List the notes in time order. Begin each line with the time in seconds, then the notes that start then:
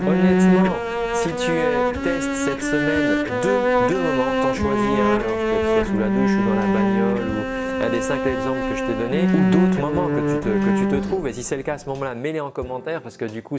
0.00 F#3
0.67 A#3
1.29 B3
1.94 C#4
2.60 D4
3.28 B3
3.91 C4
4.57 G#3
5.20 A3
5.86 G3
7.17 C4
9.11 F#3
9.79 D3
10.42 G3